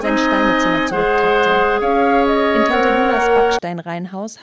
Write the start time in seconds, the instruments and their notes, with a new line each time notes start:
0.00 bassoon C4, clarinet D#4, oboe D#5, flute G#5
0.89 bassoon G#3, clarinet G#4, oboe C5, flute F#5
1.80 bassoon C#4, oboe C#5, flute F5
2.26 flute D#5
2.69 bassoon C4, clarinet A#4, flute F#5
3.16 bassoon A#3